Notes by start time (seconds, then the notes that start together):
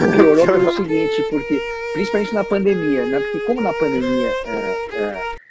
0.00 G4
0.40 F4
0.88 A4
1.31 A#4
2.66 G#4
3.56 A#4
4.00 C5
4.44 A#4
4.90 G#4
5.13 A#4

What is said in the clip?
Piorou pelo seguinte, porque principalmente na pandemia, né? Porque como na pandemia é, é,